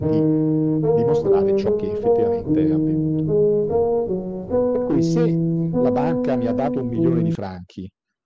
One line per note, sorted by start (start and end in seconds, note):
0.01 0.82 D#3
0.82 1.23 A#3
1.23 1.63 G3
1.63 2.03 G#3
2.03 2.44 A#3
2.46 3.27 D#3
3.27 3.68 G#3
3.69 4.07 A#3
4.07 4.48 F#3
4.50 4.91 B3
4.91 5.73 E3
5.73 6.94 B3
6.94 7.35 E3